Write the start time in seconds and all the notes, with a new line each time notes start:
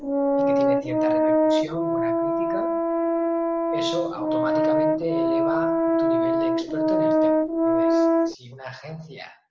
0.00 C#4
0.83 D#4
1.66 E4
4.16 D#4
5.00 E4
6.68 D#4
7.47 E4